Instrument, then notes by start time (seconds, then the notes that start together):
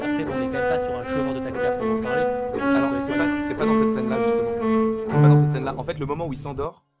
double bass
0.00 D4
0.29 C4
0.52 B3
1.03 C4
1.54 B3
1.80 A3
2.04 B3
2.58 C#4
3.07 D4
3.60 A3
4.10 A#3
4.60 A3
5.12 D3